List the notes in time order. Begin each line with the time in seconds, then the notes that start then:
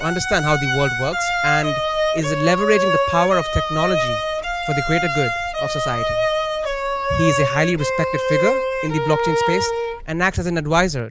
0.00 F#5
1.12 F5
1.63 D#5
2.23 C#5
3.30 D#5
4.43 F5
5.54 D#5
6.65 C#5
7.78 C5
8.88 A#4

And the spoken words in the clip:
understand how the world works and is leveraging the power of technology for the greater good of society. He is a highly respected figure in the blockchain space and acts as an advisor